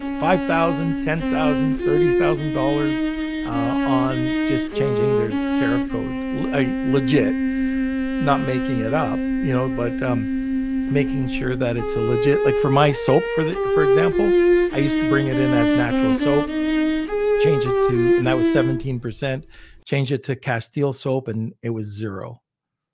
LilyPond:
\new Staff \with { instrumentName = "viola" } { \time 4/4 \tempo 4 = 102 cis'2 c'4 f'4 | dis'2 cis'4 dis'4 | gis4 cis'4 c'2~ | c'1~ |
c'1 | gis'2 ais'4 g'4 | f'4 dis'4 d'4 c'8 d'8 | dis'4 gis'4 g'8 f'8 e'4 | }